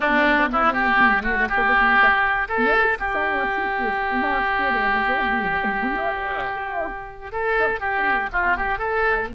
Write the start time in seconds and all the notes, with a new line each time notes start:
0.00 D4
0.52 E4
0.73 G4
1.23 F#4
1.48 G4
2.48 A4
2.99 G4
7.32 A4
7.79 G4
8.32 F4
8.56 G4
8.78 A4